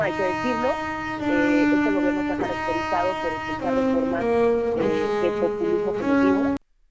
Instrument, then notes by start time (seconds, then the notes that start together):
double bass
0.00 D#4
1.19 D4
2.41 D#4
3.59 C4
4.18 A#3
4.81 G#3
6.01 C#4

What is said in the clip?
Hay que decirlo, eh, este gobierno se ha caracterizado por impulsar reformas de populismo punitivo,